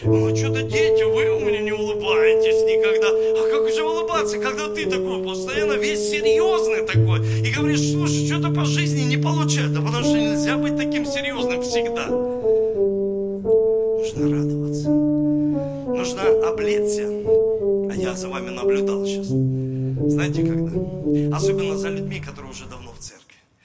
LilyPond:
\new Staff \with { instrumentName = "tuba" } { \time 4/4 \tempo 4 = 87 a,4 a4 gis4 a4~ | a2 gis4 fis4 | gis4 a4 a,4 d4~ | d2~ d8 d'4. |
cis'8 b8 ais8 b8 a8 g4 a8~ | a8 d4 d'4 cis'8 b8 a8 | gis4 a8 g8 fis4 g4 | c4 d8 e8 fis8 d8 g4 | }